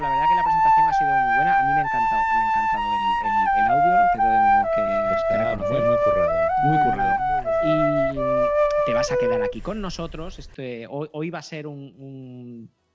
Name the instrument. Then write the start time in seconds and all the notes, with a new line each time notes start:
flute
0.00 A#5
0.45 A5
0.90 G5
1.83 A5
2.76 A#5
3.23 A5
3.46 G5
3.68 F5
4.17 G5
4.63 E5
5.60 D5
6.27 E5
6.48 F#5
6.97 G5
7.17 F#5
7.44 E5
8.15 D5
9.07 B4